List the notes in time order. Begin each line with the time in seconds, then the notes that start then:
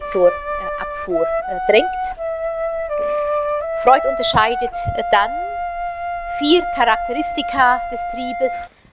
0.00 D5
1.09 E5
1.41 F#5
2.17 E5
2.89 D5
3.60 E5
4.33 F#5
4.71 F5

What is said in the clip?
zur äh, Abfuhr äh, drängt. Freud unterscheidet dann vier Charakteristika des Triebes.